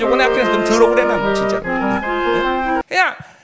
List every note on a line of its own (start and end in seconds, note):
0.00 0.21 C4
0.00 0.40 G4
0.00 0.79 C5
0.00 0.80 D#5
0.21 0.41 A#3
0.40 0.80 A3
0.40 1.21 F4
0.79 1.00 A#3
0.79 1.60 A#4
0.79 1.21 D5
1.00 1.18 G#3
1.18 1.59 G3
1.18 1.62 G4
1.18 1.62 D#5
1.63 1.80 F3
1.63 2.04 C4
1.63 1.79 G#4
1.63 2.43 G#5
1.79 2.01 G3
1.79 1.99 A#4
2.01 2.21 G#3
2.01 2.62 F4
2.01 2.72 C5
2.24 2.42 A#3
2.42 2.81 C4
2.42 2.81 G5
2.62 2.81 E4
2.75 2.81 A#4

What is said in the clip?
내 아킬레스 그럼 들어 그래 난 진짜로. 어? 그냥